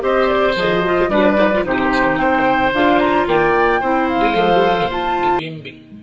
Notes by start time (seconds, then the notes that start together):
0.00 C4 G4 C5 D#5
0.27 D5
0.55 F3 G#4 D#5
0.84 F4
1.08 G3 D4 B4 D5
1.35 D#4
1.53 F4
1.64 C3 D#4 G4 C5
2.16 C4 C5 G5
2.73 D4 F4 F5
2.99 A#5
3.26 A#3 D5 G5
3.80 C4 E4 C5
4.08 F5
4.34 F3 A4
4.89 F4 A5